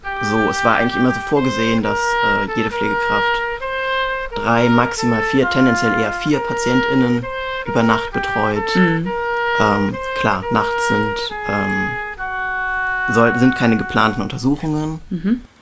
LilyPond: \new Staff \with { instrumentName = "oboe" } { \time 4/4 \tempo 4 = 133 g'2. c''4 | ais'4. a'8 ais'2 | c''4. ais'4. a'4 | f'2 ais'2 |
c''4 ais'4 g'4 a'4 | ais'2 c''4 ais'4~ | ais'4 gis'2 fis'4~ | fis'1 | }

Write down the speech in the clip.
so, es war eigentlich immer so vorgesehen, dass äh, jede Pflegekraft drei, maximal vier, tendenziell eher vier PatientInnen über Nacht betreut. Ähm, klar, nachts sind, ähm, soll, sind keine geplanten Untersuchungen,